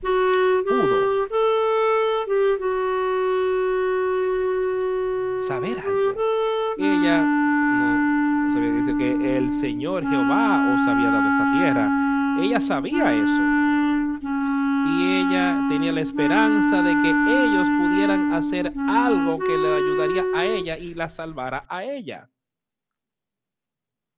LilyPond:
\new Staff \with { instrumentName = "clarinet" } { \time 4/4 \tempo 4 = 93 fis'4 g'4 a'4. g'8 | fis'1~ | fis'4 g'8 a'4 d'4.~ | d'2.~ d'8 cis'8~ |
cis'1 | d'2 cis'2~ | cis'4 d'2.~ | d'4 cis'4 fis'2 | }